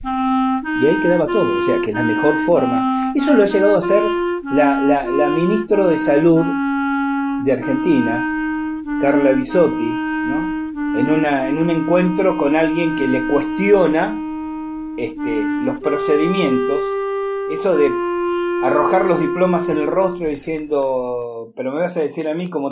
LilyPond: \new Staff \with { instrumentName = "clarinet" } { \time 4/4 \tempo 4 = 95 c'4 dis'4 f'4 dis'4 | c'4 cis'8 dis'8 f'4 cis'4 | f'4 dis'4 cis'2 | dis'2 d'4 dis'4~ |
dis'4 d'4 dis'2~ | dis'1 | d'4 g'2. | f'1 | }